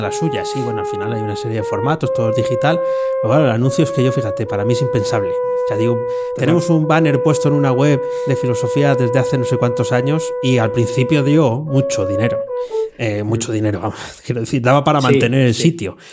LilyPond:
\new Staff \with { instrumentName = "horn" } { \time 4/4 \tempo 4 = 149 gis'1 | ais'4 c''2.~ | c''4 cis''2 b'4~ | b'1 |
c''4 b'2.~ | b'1~ | b'1~ | b'4 cis''2 b'8 a'8 | }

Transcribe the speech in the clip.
la suya. Sí, bueno, al final hay una serie de formatos, todo es digital. Pero bueno, el anuncio es que yo, fíjate, para mí es impensable. O sea, digo, tenemos un banner puesto en una web de filosofía desde hace no sé cuántos años y al principio dio mucho dinero. Eh, mucho dinero, vamos, quiero decir, daba para mantener el sitio.